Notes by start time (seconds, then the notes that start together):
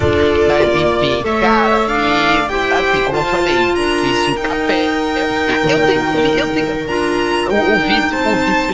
0.00 D4 F4 A4 D5
0.61 A#3 D5
1.22 A3 A4 C#5 E5
1.86 D4 D5 F5
2.48 E4 G4 C5 G5
3.11 F4 A5
3.75 D4 A#4 A#5
4.36 D#4 G5
5.63 D#3
6.86 D4 F4 A#5
7.49 D#4 G5
7.80 D4
8.11 C4 C5 A5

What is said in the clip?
Mas enfim, cara, e assim, como eu falei, vício em café. Desculpa, Eu tenho vi- fiquei eu tenho- graça. O, o vício, o vício a